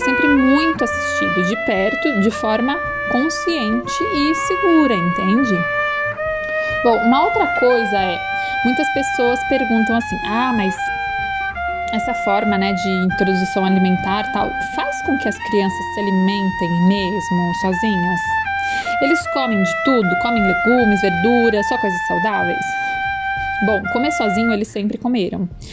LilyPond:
\new Staff \with { instrumentName = "trumpet" } { \time 4/4 \tempo 4 = 78 b'8 cis''8 d''4 e''4 d''4~ | d''4 cis''2 d''4 | dis''4 f''4 g''2~ | g''4 gis''4 g''4 f''4~ |
f''4 g''2. | ais''2. a''4 | g''8 f''8 e''4 f''4 g''4 | a''4 g''2 f''4 | }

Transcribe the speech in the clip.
sempre muito assistido de perto, de forma consciente e segura, entende? Bom, uma outra coisa é, muitas pessoas perguntam assim: "Ah, mas essa forma, né, de introdução alimentar, tal, faz com que as crianças se alimentem mesmo sozinhas? Eles comem de tudo, comem legumes, verduras, só coisas saudáveis?" Bom, comer sozinho eles sempre comeram.